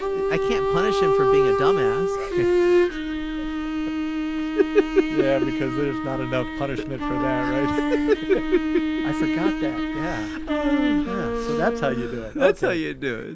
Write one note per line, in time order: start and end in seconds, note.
0.00 2.31 G4
2.31 2.89 F4
2.90 6.98 D#4
6.99 8.14 D4
8.14 10.47 D#4
10.48 11.05 D4
11.05 12.21 A#3